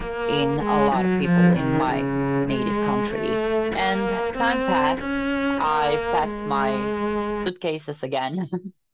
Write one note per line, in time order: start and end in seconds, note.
0.00 0.60 A#3
0.60 0.91 G#3
0.94 1.24 F#3
1.24 1.55 F3
1.56 1.87 D#3
1.88 2.48 C#3
2.48 3.10 G#3
3.10 3.72 A3
3.74 4.34 A#3
4.34 4.96 C4
5.00 5.61 C#4
5.61 6.22 A#3
6.22 7.47 G#3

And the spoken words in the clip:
in a lot of people in my native country. And time passed. I packed my suitcases again